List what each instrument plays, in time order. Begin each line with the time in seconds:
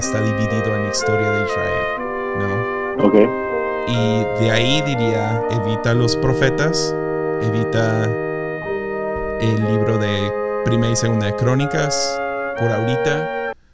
0.00 tuba C4, trombone G4, horn C5, trumpet D#5
0.48 tuba A#3
0.98 tuba A3, trombone F4, trumpet F5
1.49 trumpet D#5
1.96 tuba B3, horn G4, trumpet D5
2.95 tuba C4, trombone D#4, trumpet C5
3.49 tuba A#3
3.93 tuba G#3, horn C5, trumpet F5
4.90 tuba A#3, trombone D4, horn A#4
5.41 trumpet D#5
5.90 tuba D#3, trombone A#3, horn G4
8.63 tuba G3, trombone D#4, horn A#4
9.59 tuba G#3, trombone G#4, horn C5
11.56 tuba C#4, horn C#5, trumpet F5
12.55 tuba A#3, trombone A#4, trumpet G5